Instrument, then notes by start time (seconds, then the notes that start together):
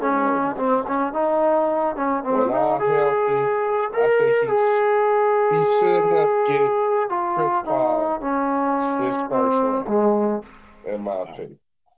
trombone
0.00 C#4
0.56 C4
0.87 C#4
1.13 D#4
1.95 C#4
2.23 C4
2.51 D#4
2.79 G#4
3.93 A#4
4.47 G#4
7.09 F4
7.65 D#4
8.20 C#4
9.30 C4
9.87 G#3